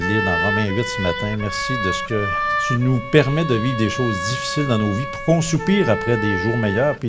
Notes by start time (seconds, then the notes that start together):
0.00 A4
0.67 B4
1.39 C#5
2.09 D5
2.80 C#5
5.58 A4